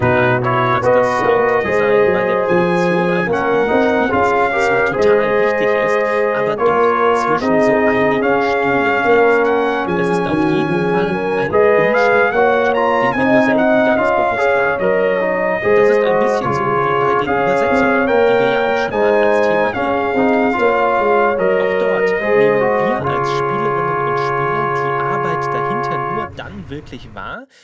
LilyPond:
<<
  \new Staff \with { instrumentName = "trumpet" } { \time 4/4 \tempo 4 = 73 b'8 cis''8 dis''2 gis''4 | fis''4 f''4 dis''2 | cis''4 dis''4 f''4. fis''8 | gis''2 dis''8 f''8 fis''8 ais''8 |
gis''8 fis''8 f''4 dis''2 | cis''4 f''4 g''4 gis''4 | f''2 dis''2 | cis''1 | }
  \new Staff \with { instrumentName = "horn" } { \time 4/4 fis'4 b'4 c''2 | ais'4 gis'8 ais'8 c''2 | ais'4 gis'2 ais'4 | gis'8 fis'8 gis'8 ais'8 b'4 cis''4 |
dis''4. cis''4. c''4 | gis'4 cis''2 c''4 | gis'4 cis''4.~ cis''16 ais'16 c''4 | gis'1 | }
  \new Staff \with { instrumentName = "trombone" } { \time 4/4 dis'8 e'8 fis'4 gis'2 | cis'8 dis'8 f'8 g'8 gis'2 | f'4 dis'4 cis'2~ | cis'2 gis'4 fis'8 f'8 |
dis'4 f'8 gis'8 ais'8 dis'8 gis'8 fis'8 | f'4 gis'4 ais'4 dis'4 | cis'8 dis'8 f'4 ais'4 gis'8 fis'8 | f'1 | }
  \new Staff \with { instrumentName = "tuba" } { \time 4/4 b,4 b8 ais8 gis8 fis8 f4 | ais8 c'8 cis'4 gis2 | ais4 c'4 cis'4 ais4 | f8 dis8 f8 fis8 gis4 ais4 |
c'4 cis'4 fis4 gis4 | cis4 cis'8 c'8 ais4 gis4 | cis'8 c'8 ais8 gis8 fis4 gis4 | cis1 | }
>>